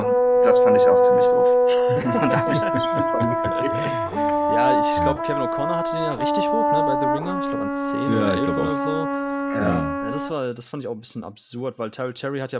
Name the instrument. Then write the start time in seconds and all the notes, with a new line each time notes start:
trombone
0.00 B3
2.04 E4
4.14 D4
5.15 E4
6.17 D4
7.24 C#4